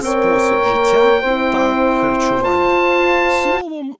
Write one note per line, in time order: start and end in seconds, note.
0.00 0.60 C4
0.00 1.24 A#4
0.00 1.20 C#5
0.00 2.43 G5
0.63 1.23 A#3
1.20 2.43 C4
1.20 2.44 E4
1.20 3.60 C5
2.43 3.61 F4
2.43 3.61 A5